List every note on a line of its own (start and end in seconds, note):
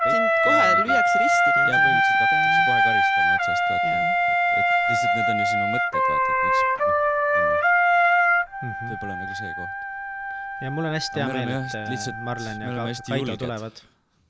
0.00 0.85 E5
0.87 1.71 F5
1.71 3.38 G5
3.38 5.92 F5
5.93 6.77 C5
6.79 7.62 D5
7.62 8.45 F5
8.45 13.51 G5